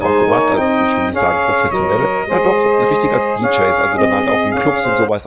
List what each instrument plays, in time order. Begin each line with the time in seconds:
0.00 tuba G#3, saxophone D#4 C5, trumpet G#5
0.27 tuba A#3, saxophone C#5
0.56 tuba C4, saxophone D#5, trumpet G5
1.12 tuba C#4, saxophone G#4 C#5, trumpet F5
1.70 tuba F#3, saxophone A#4, trumpet D#5
2.26 tuba G#3, saxophone G#4 C5
3.41 tuba C#4, saxophone C#5, trumpet F5
3.95 tuba C4, saxophone D#5, trumpet D#5
4.51 tuba C#4, saxophone C#5, trumpet F5
4.81 saxophone C5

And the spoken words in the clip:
auch gemacht, als, ich will nicht sagen professionelle, na doch, richtig als DJs, also dann halt auch in Clubs und sowas